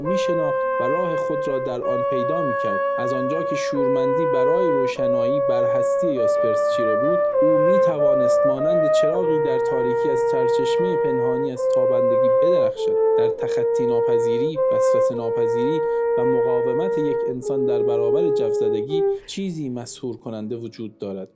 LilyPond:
\new Staff \with { instrumentName = "horn" } { \time 4/4 \tempo 4 = 100 c''2. cis''4~ | cis''2~ cis''16 b'4.~ b'16~ | b'16 cis''2 d''4.~ d''16~ | d''16 c''4 d''4 dis''4 ais'8.~ |
ais'2.~ ais'16 c''8.~ | c''4~ c''16 a'4 ais'4.~ ais'16~ | ais'16 c''4 ais'2~ ais'8.~ | ais'4 gis'2~ gis'8 g'8 | }